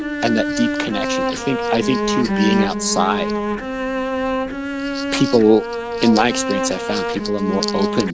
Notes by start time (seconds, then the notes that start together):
0.00 D4
0.90 C4
1.36 A#3
1.80 G#3
2.28 G3
2.69 G#3
3.59 C4
4.51 C#4
5.41 A#3
6.28 C4
6.71 A#3
7.18 G#3